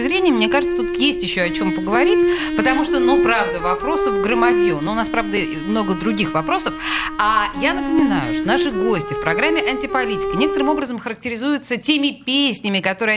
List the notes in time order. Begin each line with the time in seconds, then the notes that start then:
0.00 F4
1.41 D#4
1.90 F4
2.38 D#4
2.86 F4
3.35 A#4
3.59 G#4
3.80 G4
4.30 F4
4.76 D#4
7.53 C#4
8.21 D#4
8.46 F4
8.70 F#4
8.94 G#4
9.88 G4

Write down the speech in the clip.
зрения, мне кажется, тут есть еще о чем поговорить, потому что, ну, правда, вопросов громадье. Но у нас, правда, много других вопросов. А я напоминаю, что наши гости в программе «Антиполитика» некоторым образом характеризуются теми песнями, которые